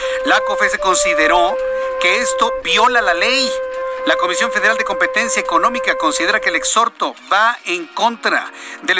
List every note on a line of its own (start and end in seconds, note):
0.00 0.75 C5
0.77 1.49 D5
1.49 2.61 C5
2.64 3.01 B4
3.01 6.73 C5